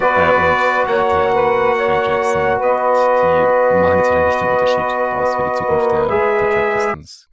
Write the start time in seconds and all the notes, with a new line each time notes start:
0.00 B3 F#4 B4 D5
0.86 A#3 C#5 F#5
1.33 B4
1.76 C#5
2.58 B3 B4 D#5
5.66 A#3
6.08 G#3 G#4 E5